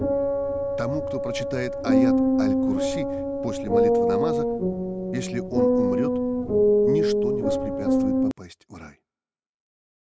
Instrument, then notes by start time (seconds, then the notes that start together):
tuba
0.00 C#4
1.86 C4
2.74 C#4
3.69 A#3
4.59 F#3
5.54 B3
6.48 G#3
7.42 C#4
7.84 C4